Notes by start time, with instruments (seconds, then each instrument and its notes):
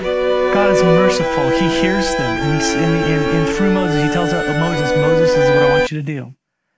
0.00 cello B3, viola F#4, violin B4 D5
1.18 cello E4, viola E4, violin G5
2.37 cello C#4, violin A4
3.54 cello D4, viola D4, violin F#5
4.71 cello B3, violin B4
5.33 violin G5